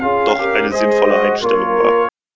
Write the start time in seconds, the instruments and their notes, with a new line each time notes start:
0.00 tuba C#4, trombone F4, horn G#4, trumpet F5
0.38 trombone G4, horn A#4
0.70 tuba G#3, trombone G#4, horn C5, trumpet D#5
1.08 trombone F#4
1.40 tuba A#3, trombone F4, horn A#4, trumpet C#5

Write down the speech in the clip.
doch eine sinnvolle Einstellung war.